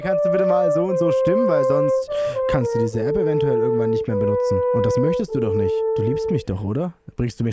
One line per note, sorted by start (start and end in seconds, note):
0.00 0.87 D5
0.87 2.05 C5
2.07 2.34 D5
2.34 2.60 C5
2.60 2.90 A#4
2.93 4.08 A4
4.08 5.25 B4
5.28 6.45 A4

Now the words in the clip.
kannst du bitte mal so und so stimmen, weil sonst kannst du diese App eventuell irgendwann nicht mehr benutzen. Und das möchtest du doch nicht. Du liebst mich doch, oder? Bringst du mir